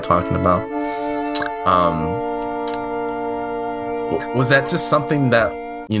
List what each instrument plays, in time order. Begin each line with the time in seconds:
0.00 bassoon C#4, saxophone E4, violin A4, flute E5
0.67 saxophone D4, bassoon D4, flute F5
1.96 bassoon A#3, violin A#4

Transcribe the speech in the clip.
talking about. Um, was that just something that you